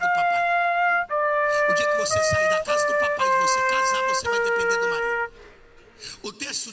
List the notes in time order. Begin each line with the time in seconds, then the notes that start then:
0.00 F5
1.09 D5
2.09 D#5
2.67 D5
3.19 C5
4.24 A#4